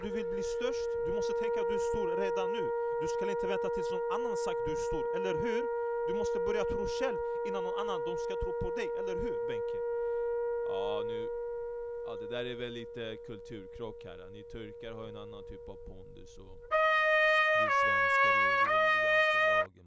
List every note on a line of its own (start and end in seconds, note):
0.00 16.71 A#4
16.71 17.67 D#5
17.67 18.65 C#5
18.66 19.64 D#5